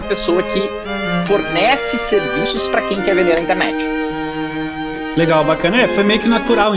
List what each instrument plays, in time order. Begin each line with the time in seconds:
0.00 cello G#3, viola G#4, violin C5 D#5
0.84 cello G3, violin D5 F5
1.05 cello F3
1.25 cello D#3, viola A#4, violin D#5 G5
1.67 cello A#3, violin D5 F5
2.09 cello B3, viola G4, violin G5
2.54 cello C4, violin C5 D#5
2.94 cello D4, viola F4, violin A#4 F5
3.39 cello D#4, viola D#4, violin G5
4.10 cello D#3
4.97 cello D#4
5.18 cello D4
5.37 cello C4, violin C5
5.61 cello A#3
5.79 cello G#3, viola F4, violin G#5
6.03 viola F#4
6.22 cello C#4, viola G#4, violin C#5
6.43 viola F4, violin B4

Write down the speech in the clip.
pessoa que fornece serviços para quem quer vender na internet. Legal, bacana. É, foi meio que natural,